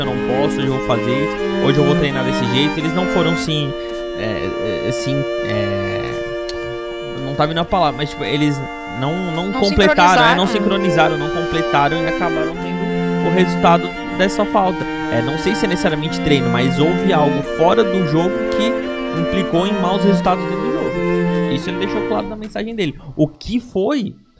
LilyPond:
<<
  \new Staff \with { instrumentName = "violin" } { \time 4/4 \tempo 4 = 86 gis'4 c''4 d''4 dis''8 g''8 | f''4 d''2.~ | d''2. f''4~ | f''2.~ f''8 g''8~ |
g''2 f''2~ | f''4 g''2 f''4~ | f''8 dis''8 d''4 c''4 d''4 | dis''8 d''8 c''2 ais'4 | }
  \new Staff \with { instrumentName = "violin" } { \time 4/4 dis'4 gis'2 ais'4 | c''4 ais'2.~ | ais'1~ | ais'2. c''4 |
d''4 c''8 g'8 a'2 | ais'1 | a'4 f'2. | ais'2 a'4 f'4 | }
  \new Staff \with { instrumentName = "viola" } { \time 4/4 c'4 dis'4 f'4 dis'8 d'8 | c'4 f'2.~ | f'2. d'4~ | d'2. f'4~ |
f'4 e'4 c'2 | d'4 dis'4 d'4 c'8 ais8 | c'4 ais4 c'2 | ais4 g'4 f'8 dis'8 d'4 | }
  \new Staff \with { instrumentName = "cello" } { \time 4/4 gis,4 gis4 g8 f8 g4 | a4 ais2.~ | ais1~ | ais2. a4 |
ais4 c'4 f2 | ais4 dis2 f4~ | f4 ais4 a4 ais8 a8 | g8 f8 dis4 f4 ais,4 | }
>>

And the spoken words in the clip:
eu não posso, hoje eu vou fazer isso, hoje eu vou treinar desse jeito. Eles não foram sim, é, é, assim, é, não tá vindo a palavra, mas tipo, eles não, não, Não completaram, é, não sincronizaram. sincronizaram, não completaram e acabaram tendo o resultado dessa falta. É, não sei se é necessariamente treino, mas houve algo fora do jogo que implicou em maus resultados dentro do jogo. Isso ele deixou claro da mensagem dele. O que foi,